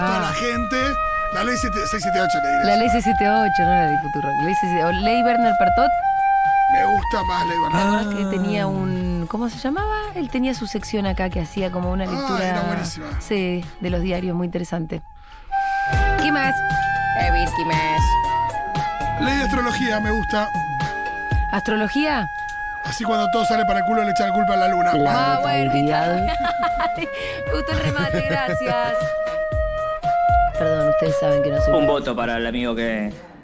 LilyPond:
\new Staff \with { instrumentName = "flute" } { \time 4/4 \tempo 4 = 60 dis''2 f''4 g''4 | gis''4 f''4 g''4 ais''4 | gis''1~ | gis''2.~ gis''8 g''8~ |
g''4. ais''4 gis''4.~ | gis''2. f''4~ | f''2. cis''4 | dis''2 f''8 dis''8 cis''8 dis''8 | }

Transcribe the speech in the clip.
para toda la gente, la ley 7- 678 le diré. La ley 678, no la ley Futuro. Ley, 678, o ley Werner Pertot, Me gusta más ley ¿te Bernal. acordás que tenía un. ¿Cómo se llamaba? Él tenía su sección acá que hacía como una Ah, lectura. era buenísima. Sí, de los diarios, muy interesante. ¿Qué más? A ver, ¿qué más? Ley de astrología, me gusta. ¿Astrología? Así cuando todo sale para el culo le echan la culpa a la luna. La Ah, bueno. Me gustó el remate, gracias. Perdón, ustedes saben que no soy. Un voto para el amigo que